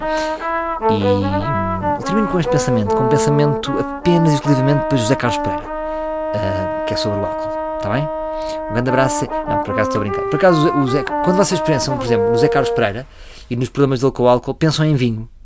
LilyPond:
\new Staff \with { instrumentName = "trombone" } { \time 4/4 \tempo 4 = 149 dis'4 e'4 a8 b8 cis'16 d'16 e'8~ | e'8 d'8 cis'4 b4 a4~ | a4 cis'4 d'4 dis'4~ | dis'4 d'4 dis'2~ |
dis'1~ | dis'2 d'4 dis'8 d'8 | c'4 g'4 f'4 g'8 d'8~ | d'8 dis'4 d'16 c'16 ais2 | }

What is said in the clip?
E, e termino com este pensamento, com um pensamento apenas e exclusivamente para José Carlos Pereira, uh, que é sobre o álcool. Está bem? Um grande abraço. Não, por acaso estou a brincar. Por acaso, o Zé... quando vocês pensam, por exemplo, no Zé Carlos Pereira e nos problemas dele com o álcool, pensam em vinho.